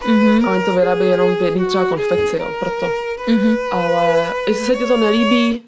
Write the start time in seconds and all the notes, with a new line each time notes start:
0.01 B4
0.39 A#4
0.80 G#4
1.58 F#4
1.96 G#4
2.38 A#4
3.17 B4
4.73 C#5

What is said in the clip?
mm-hmm. a oni to vyrábí jenom v jedné třeba konfekci, jo, proto. Mm-hmm. Ale jestli se ti to nelíbí,